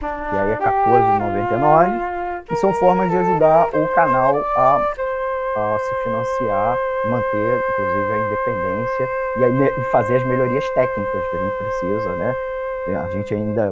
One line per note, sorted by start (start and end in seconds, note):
0.01 0.60 D4
0.60 1.19 G4
1.19 2.43 F4
2.48 3.09 A#4
3.09 3.40 A4
3.40 3.71 A#4
3.72 4.32 C5
4.32 4.94 D5
4.97 13.60 C5